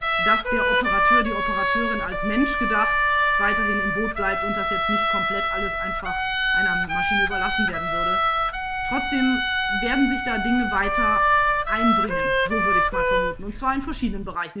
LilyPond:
\new Staff \with { instrumentName = "oboe" } { \time 4/4 \tempo 4 = 144 e''4 b'4 d''4 cis''4~ | cis''4 d''2.~ | d''2 e''2~ | e''2~ e''8 fis''4.~ |
fis''8 g''4 fis''4 e''4.~ | e''8 fis''2.~ fis''8~ | fis''2 d''2 | e''4 c''4 d''4 b'4 | }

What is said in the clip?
dass der Operateur, die Operateurin als Mensch gedacht weiterhin im Boot bleibt und das jetzt nicht komplett alles einfach einer Maschine überlassen werden würde. Trotzdem werden sich da Dinge weiter einbringen, so würde ich es mal vermuten. Und zwar in verschiedenen Bereichen.